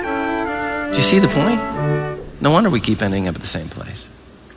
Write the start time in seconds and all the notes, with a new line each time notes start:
0.00 C#4 E4 A4 G5
0.45 D4 F5
0.89 G3 B4 E5
1.14 B3 C#4
1.29 A3 C#4 A4
1.75 D3 F#4 D5